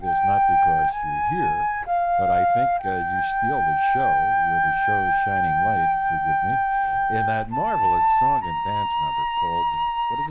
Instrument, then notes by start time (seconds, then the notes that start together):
flute
0.00 G5
0.91 G#5
1.85 F5
2.78 G5
7.50 A5
8.41 A#5